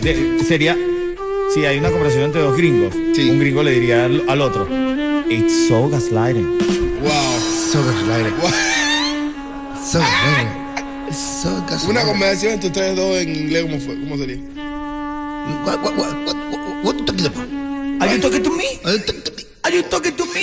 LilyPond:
\new Staff \with { instrumentName = "viola" } { \time 4/4 \tempo 4 = 103 e'4 f'4 g'4 a'4 | g'8 f'8 e'4 f'4. g'8 | c'8 d'8 e'4 f'2 | e'2. d'4 |
cis'1~ | cis'1~ | cis'4 d'2.~ | d'4. cis'16 b16 cis'4 fis'4 | }